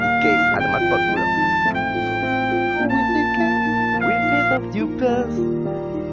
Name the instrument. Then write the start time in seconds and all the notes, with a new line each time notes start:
trumpet
0.00 F5
0.59 G5
1.16 A5
1.74 G5
2.89 A5
4.01 F5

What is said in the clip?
It came por culo. From with it came with bit of past